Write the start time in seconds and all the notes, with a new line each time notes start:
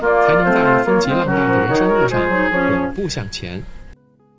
0.00 A#3 F4 D5
0.43 A3 C4 C5
0.84 A#3 C#5
1.03 G#3 C4 C5
1.25 F#3 C#4 F#4 A#4
1.46 F3
1.67 D#3 D#4 C#5
1.88 F#4 A#4
2.09 G#3 F4 G#4 C5
2.29 F#3 D#4
2.50 F3 C#4 C#5